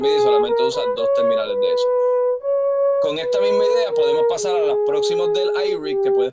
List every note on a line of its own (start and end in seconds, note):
0.00 0.47 G#4
0.47 0.71 A#4
0.72 0.97 B4
0.97 1.45 C#5
1.45 2.41 B4
2.41 3.13 C#5
3.17 3.88 B4
3.88 4.35 A#4
4.35 5.81 G#4
5.81 6.30 G4